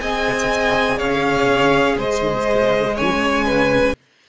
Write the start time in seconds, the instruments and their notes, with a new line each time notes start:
0.00 cello C4, viola G#4, violin D#5 G#5
0.97 cello C#4, violin C#5 F5
1.97 cello G#3, violin C5 D#5
2.95 viola C#4, violin C#5 G#5
3.45 violin B4